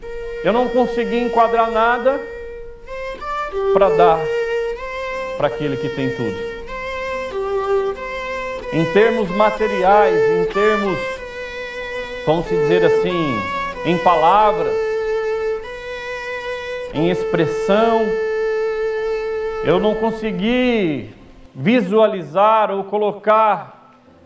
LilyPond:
\new Staff \with { instrumentName = "viola" } { \time 4/4 \tempo 4 = 94 ais'1~ | ais'8 c''8 d''8 g'8 a'8 ais'4 c''8~ | c''8 ais'2 c''4 g'8~ | g'8 c''4 b'4 c''8 b'8 a'8~ |
a'8 d''8 c''8 b'2 a'8~ | a'8 cis''4 b'4 a'4.~ | a'8 b'2 a'4.~ | a'1 | }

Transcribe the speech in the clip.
Eu não consegui enquadrar nada para dar para aquele que tem tudo. Em termos materiais, em termos, vamos dizer assim, em palavras, em expressão, eu não consegui visualizar ou colocar